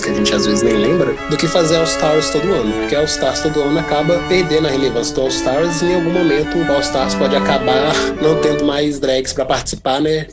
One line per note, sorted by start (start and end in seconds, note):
0.00 1.18 C#3
0.00 1.15 F4
0.00 1.18 G#4
0.00 1.16 C#5
1.15 2.34 C#4
1.15 2.32 G#4
1.15 2.94 C#5
1.15 2.62 E5
2.34 2.91 A3
2.34 2.63 A4
2.65 2.91 E4
2.65 2.80 F#5
2.80 2.93 G5
2.91 3.49 D4
2.91 5.24 D4
2.91 6.99 A4
2.91 5.26 F#5
3.50 5.25 D3
5.24 6.42 C#4
5.24 5.53 E4
5.24 6.13 A5
5.53 5.82 D4
5.86 6.41 E4
6.13 6.42 G5
6.41 7.58 D4
6.41 7.00 D4
6.41 7.00 F#5
6.99 7.58 G3
6.99 7.57 B4
6.99 8.16 E5
7.58 8.15 A3
7.58 8.17 C#4
7.58 7.87 A4
7.89 8.16 G4
8.15 8.73 D3
8.15 8.77 A3
8.15 8.74 F#4
8.15 8.74 D5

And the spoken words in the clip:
que a gente às vezes nem lembra, do que fazer All Stars todo ano. Porque All Stars todo ano acaba perdendo a relevância do All Stars e em algum momento o All Stars pode acabar não tendo mais drags para participar, né?